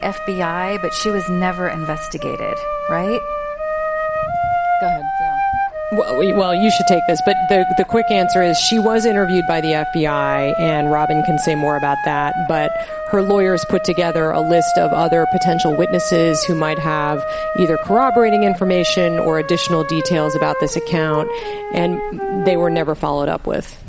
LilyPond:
\new Staff \with { instrumentName = "flute" } { \time 4/4 \tempo 4 = 84 dis''2. d''4~ | d''4 dis''4 f''4 g''4 | dis''4 f''4 fis''4 f''4 | fis''2 dis''8 e''8 fis''4 |
gis''4 fis''8 e''8 dis''2 | f''4 fis''4 dis''4 cis''4 | dis''4 f''4 dis''4 cis''4 | c''4 ais'4 gis'4 g'4 | }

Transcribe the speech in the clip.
FBI, but she was never investigated, right? Go ahead, yeah. Well, you should take this, but the the quick answer is she was interviewed by the FBI, and Robin can say more about that. But her lawyers put together a list of other potential witnesses who might have either corroborating information or additional details about this account, and they were never followed up with.